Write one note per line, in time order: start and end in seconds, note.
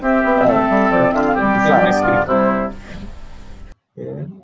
0.00 0.22 C4
0.00 1.81 C4
0.00 0.46 G4
0.00 0.90 E5
0.24 0.46 B3
0.47 0.69 A3
0.47 1.14 A4
0.69 0.90 G3
0.90 1.12 F3
0.90 1.11 D5
1.11 1.35 D3
1.11 1.34 F4
1.11 1.22 E5
1.26 1.37 F5
1.34 1.81 G3
1.34 2.01 G4
1.34 2.27 D5
1.81 2.26 G2
1.81 2.25 B3
2.01 2.24 F4
2.26 2.70 C3
2.26 2.72 G3
2.26 2.72 E4
2.26 2.72 C5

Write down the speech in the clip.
É, é tem, tem uma escrita. Então, É,